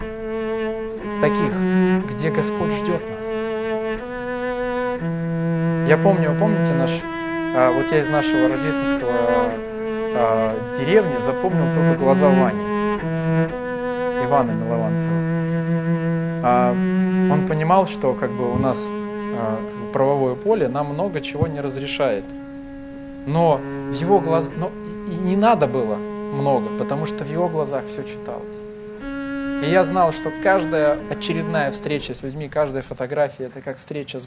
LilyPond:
\new Staff \with { instrumentName = "cello" } { \time 4/4 \tempo 4 = 60 a4 gis8 fis8 gis4 a4 | b4 e2 e'4 | dis'8 cis'8 b8 a4 b4 e8 | fis8 gis8 e8 b4 e4.~ |
e8 fis4 gis2~ gis8~ | gis8 cis'2. cis8~ | cis8 gis2.~ gis8~ | gis4 cis'4 dis'4 gis4 | }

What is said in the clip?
Таких где Господь ждет нас. Я помню, помните наш, а, вот я из нашего рождественского а, деревни запомнил только глаза Вани, Ивана Милованцева. А, он понимал, что как бы у нас правовое поле нам много чего не разрешает. Но в его глазах, но и не надо было много, потому что в его глазах все читалось. И я знал, что каждая очередная встреча с людьми, каждая фотография– это как встреча с